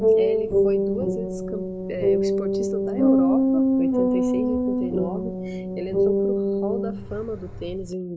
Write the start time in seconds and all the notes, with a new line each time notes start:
0.00 A3
0.51 G3
1.00 F#3
2.01 G3
2.97 C4
3.92 B3
4.93 F#3
5.92 G3